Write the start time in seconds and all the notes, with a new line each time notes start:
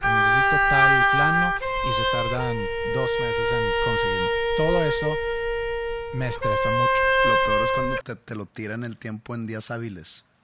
0.01 G4
1.60 C5
2.37 A#4
6.41 C5